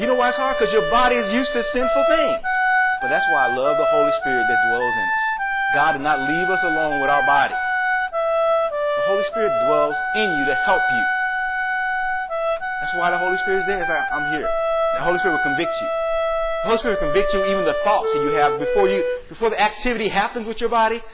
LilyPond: \new Staff \with { instrumentName = "clarinet" } { \time 4/4 \tempo 4 = 100 d''2. e''4 | fis''4 g''4 e''4 fis''4 | a''4 g''4 fis''4. g''8~ | g''8 fis''4 e''4 d''4 e''8~ |
e''8 fis''2.~ fis''8~ | fis''8 e''8 fis''2 g''8 fis''8 | e''4 fis''4 e''2 | d''2 a'4 b'4 | }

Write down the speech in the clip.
You know why it's hard? Because your body is used to sinful things. But that's why I love the Holy Spirit that dwells in us. God did not leave us alone with our body. The Holy Spirit dwells in you to help you. That's why the Holy Spirit is there. It's like, I'm here. The Holy Spirit will convict you. The Holy Spirit will convict you even the thoughts that you have before you before the activity happens with your body.